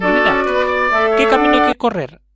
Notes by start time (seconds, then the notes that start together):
0.00 D4 F#4 A4 D5
0.23 C#4
0.45 B3 B4
0.66 D5
0.90 A3 A4 E5
1.10 C#5
1.32 D4 D5 F#5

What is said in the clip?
mi vida. ¿Qué camino hay que correr?